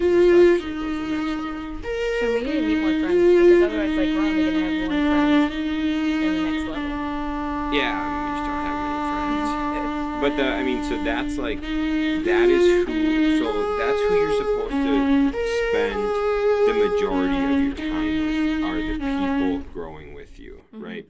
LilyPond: \new Staff \with { instrumentName = "viola" } { \time 4/4 \tempo 4 = 98 f'4 dis'2 ais'4 | dis'4 f'4 dis'2 | d'4 dis'2 d'4~ | d'1~ |
d'2. dis'4 | f'4 dis'4 gis'2 | cis'4 ais'4 gis'2 | cis'4 dis'2 cis'4 | }